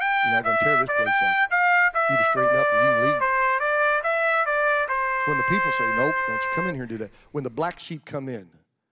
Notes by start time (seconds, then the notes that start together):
0.00 G5
0.44 E5
0.87 D5
1.05 G5
1.50 F5
1.94 E5
2.36 D5
3.20 C5
3.59 D5
4.03 E5
4.45 D5
4.88 C5